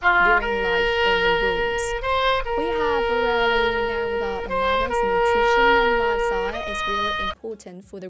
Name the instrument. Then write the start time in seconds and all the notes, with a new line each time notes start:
oboe
0.02 F4
0.40 A#4
2.01 C5
2.45 A#4
4.49 C5
4.89 A#4
6.52 D#5